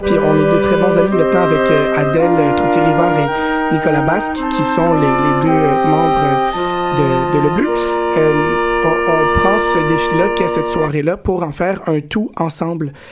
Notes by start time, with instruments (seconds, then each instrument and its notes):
0.00 bassoon G3, clarinet G4, oboe B4, flute D5
1.09 bassoon C4, oboe C5, flute D#5
2.15 bassoon D4, clarinet F4, oboe A#4, flute F5
3.26 bassoon D#4, clarinet D#4, flute G5
4.35 bassoon C4, oboe C5, flute A5
4.90 clarinet F4, oboe D5
5.44 clarinet G4, oboe D#5, flute G5
6.51 bassoon F3, clarinet F4, flute A5
7.63 bassoon A#3, oboe D5, flute A#5